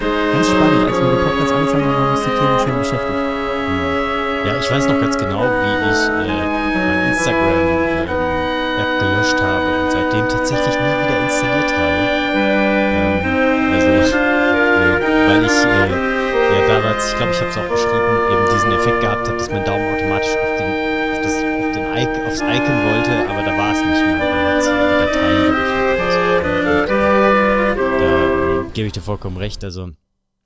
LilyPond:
<<
  \new Staff \with { instrumentName = "oboe" } { \time 4/4 \tempo 4 = 67 c''4 cis''4 dis''4 e''4~ | e''2 fis''4 gis''4~ | gis''4 fis''2~ fis''8. g''16~ | g''2.~ g''8. f''16~ |
f''8. g''8 f''8 dis''2 d''16~ | d''4.~ d''16 g''2~ g''16~ | g''4 gis''4 g''4. f''8 | dis''4 d''8 dis''16 f''16 d''4 c''4 | }
  \new Staff \with { instrumentName = "clarinet" } { \time 4/4 gis'1~ | gis'2 b'2~ | b'2.~ b'8. d''16~ | d''4.~ d''16 b'4 c''4~ c''16~ |
c''16 ais'4. c''2 ais'16~ | ais'1~ | ais'2. d''4~ | d''8 c''4 b'16 a'16 b'4 g'4 | }
  \new Staff \with { instrumentName = "cello" } { \time 4/4 dis'4 cis'4. c'8 cis'4~ | cis'2 dis'2 | e'4 dis'2~ dis'8. d'16~ | d'2~ d'8. dis'4 f'16~ |
f'8. dis'8 f'8 g'4 f'4~ f'16~ | f'4.~ f'16 dis'2~ dis'16~ | dis'4 f'4 dis'4 d'4 | dis'8 g'8 gis'8 d'8 g'8 f'8 e'4 | }
  \new Staff \with { instrumentName = "bassoon" } { \time 4/4 gis8 fis8 f8 cis8 gis4 cis4~ | cis4 cis'4 b8 a8 gis8 fis8 | e4 b2.~ | b4.~ b16 g4 c'4 d'16~ |
d'8. dis'8 d'8 c'8 ais8 gis8 f8 ais16~ | ais8. ais,4 dis2~ dis16~ | dis4 d'4 dis'4 b4 | c'4 f4 g4 c4 | }
>>